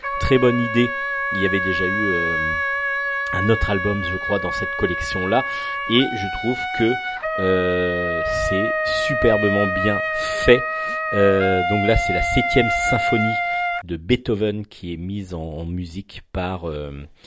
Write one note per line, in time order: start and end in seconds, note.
0.02 5.98 C#5
5.98 7.18 F#5
7.22 11.40 D#5
11.40 13.80 F5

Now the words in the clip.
très bonne idée. Il y avait déjà eu euh, un autre album, je crois, dans cette collection-là, et je trouve que euh, c'est superbement bien fait. Euh, donc là, c'est la septième symphonie de Beethoven qui est mise en, musique par euh,